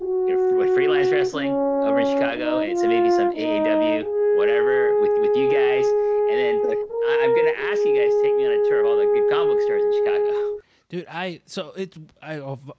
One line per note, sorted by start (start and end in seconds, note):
0.00 1.32 F#4
1.32 2.34 C#4
2.34 2.66 D#4
2.66 3.33 F4
3.33 4.01 D#4
4.01 6.87 G#4
6.89 7.57 A#4
7.57 10.61 G#4